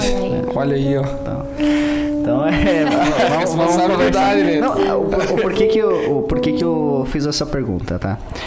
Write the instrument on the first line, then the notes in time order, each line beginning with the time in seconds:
tuba
0.00 B3
0.82 C#4
1.56 D4
3.15 B3
3.55 E4
3.98 C4
4.31 D4
4.73 G3
5.54 A3
6.30 B3